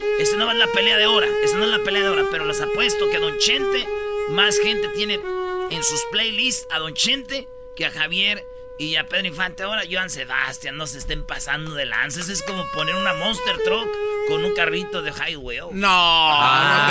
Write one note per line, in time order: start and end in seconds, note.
0.00 0.46 G#4
0.48 0.96 A#4
0.96 1.89 G#4
1.89 2.36 G4
2.38 3.57 G#4
3.57 3.81 G4
3.83 5.23 G#4
5.23 5.70 F#4
5.72 6.18 A#4
6.18 12.37 B4
12.37 13.33 C#5
13.35 13.57 B4
13.57 13.80 A4
13.80 15.23 G#4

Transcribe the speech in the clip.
Esta no es la pelea de hora. Esta no es la pelea de hora. Pero les apuesto que Don Chente, más gente tiene en sus playlists a Don Chente que a Javier y a Pedro Infante. Ahora, Joan Sebastián, no se estén pasando de lanzas. Es como poner una Monster Truck con un carrito de High Wheels. No, Ah,